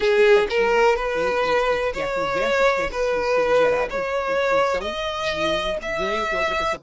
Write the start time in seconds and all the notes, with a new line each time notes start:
0.00 G#4
0.49 A#4
0.96 B4
1.94 C#5
2.91 B4
3.89 C#5
4.80 D#5
5.82 E5